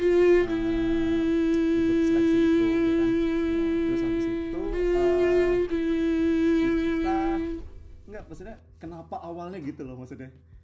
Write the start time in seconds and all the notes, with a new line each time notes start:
0.00 F4
0.48 E4
4.72 F4
5.70 E4